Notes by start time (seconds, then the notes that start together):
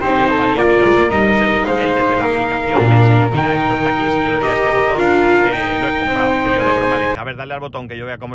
0.00 C4 D#4 G4 C5
0.30 A4
0.54 A#3 F4 A#4 D5
0.83 G#3
0.96 A#3
1.09 G3 D#4 D#5
1.65 G#3 C5 F5
2.19 A#3 A#4
2.74 A#2 D4
3.33 D#3 D#4 G5
4.40 D#4 G4 D#5
4.94 D4 F4 F5
5.51 D#4 G5
6.06 C4 C5
6.59 G#3 G#5